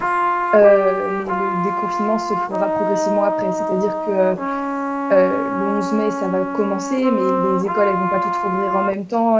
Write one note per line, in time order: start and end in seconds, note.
0.00 0.61 F4
0.63 1.26 G4
1.28 2.50 F4
2.50 4.36 D#4
4.36 7.01 C#4
7.01 7.64 C4
7.67 8.92 F4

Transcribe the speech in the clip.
Euh, mais le déconfinement se fera progressivement après, c'est-à-dire que le 11 mai, ça va commencer, mais les écoles, elles vont pas toutes rouvrir en même temps.